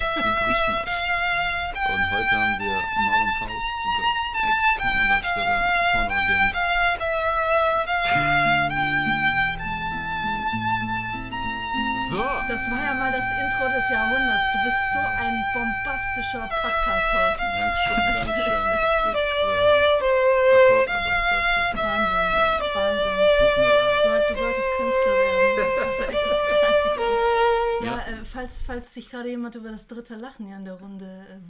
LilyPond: \new Staff \with { instrumentName = "violin" } { \time 4/4 \tempo 4 = 69 e''4 f''4 g''4 a''4 | ais''4 a''8 g''8 f''4 g''8 f''8 | e''4 f''4 g''4 a''4~ | a''4 ais''4 g''2~ |
g''2. e''4 | f''4 e''4 d''4 c''4 | f''4 e''4 d''2 | c''2 d''4 ais'4 | }